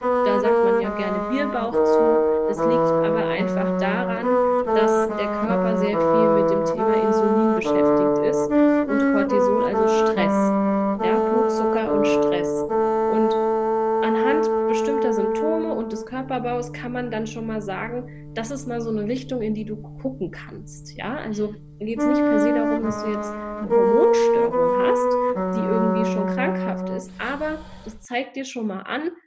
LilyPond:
\new Staff \with { instrumentName = "bassoon" } { \time 4/4 \tempo 4 = 71 b8 ais8 gis4 dis4 e4 | fis4 b8 a8 gis8 fis8 e4 | a4 d4 d'8 cis'8 b8 a8 | g4 a4 d4 a4~ |
a2. d4~ | d1~ | d2 d'4 gis4 | ais4 b4 fis2 | }